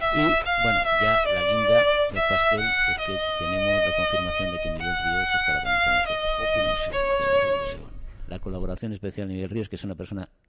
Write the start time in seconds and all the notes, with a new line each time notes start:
0.00 E5
0.45 F5
0.85 E5
1.25 D5
2.15 E5
2.57 F#5
2.97 D#5
4.79 F#5
5.65 F5
6.05 D#5
6.92 C#5